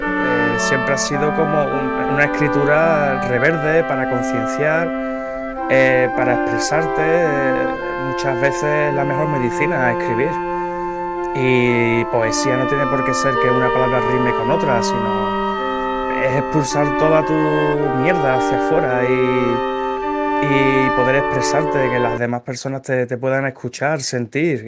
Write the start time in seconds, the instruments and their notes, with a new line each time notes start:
0.00 bassoon F#3, clarinet D4, oboe A4, flute D5
0.56 clarinet A3
1.09 bassoon G3, clarinet B3, oboe G4
1.67 bassoon A3, clarinet C4
2.20 bassoon B3, clarinet D4
2.76 bassoon G3, clarinet B3
3.31 clarinet C4, bassoon C4, flute E5
5.53 clarinet E4, oboe C5, flute G5
6.11 bassoon D4, clarinet F4
6.67 bassoon E4, clarinet G4
7.21 bassoon C4, clarinet E4
7.77 bassoon F4, clarinet F4, flute A5
8.90 bassoon F3
11.11 bassoon F4
11.65 bassoon E4
12.20 bassoon D4, oboe D5
12.75 bassoon C4
13.32 bassoon A#3, clarinet G4, flute A#5
13.90 bassoon A3
14.42 bassoon G3, oboe D#5
15.54 bassoon C4, flute A5
16.66 bassoon D4, clarinet F#4, oboe D5
17.21 bassoon D#4, oboe C5
17.76 clarinet G4, oboe A#4, flute G5
18.34 bassoon D4
18.86 bassoon C4, oboe D#5, flute A5
20.01 bassoon D4, oboe D5
21.09 bassoon D3, clarinet F#4
21.65 oboe C5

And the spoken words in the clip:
eh, siempre ha sido como una escritura reverde para concienciar, eh, para expresarte. Eh, muchas veces la mejor medicina es escribir. Y poesía no tiene por qué ser que una palabra rime con otra, sino es expulsar toda tu mierda hacia afuera y, y poder expresarte, que las demás personas te, te puedan escuchar, sentir.